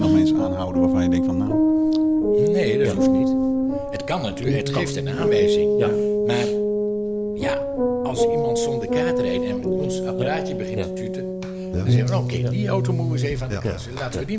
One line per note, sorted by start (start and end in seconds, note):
0.00 0.36 D#4
0.36 0.73 C#4
0.73 1.47 C4
1.49 2.22 D#4
2.22 2.96 G#3
2.97 3.68 C4
3.68 4.42 C#4
4.45 5.18 C#3
5.18 7.40 G#3
7.40 7.76 C#4
7.76 8.13 B3
8.15 8.88 A#3
8.88 9.62 B3
9.63 11.85 F#3
11.86 13.34 B2